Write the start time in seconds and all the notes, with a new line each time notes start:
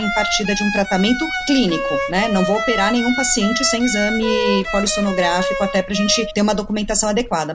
0.00 F5
0.44 G#5
0.83 F#5
1.69 C#5
2.15 D#5
2.55 E5
2.95 F#5
3.40 E5
3.79 F#5
4.21 B4
4.64 E5
4.87 D#5
5.05 C#5
5.92 D#5